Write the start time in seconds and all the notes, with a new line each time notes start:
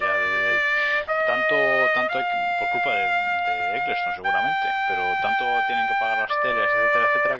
0.00 D5
1.07 D#5
2.08 F5
4.23 G5
6.29 D5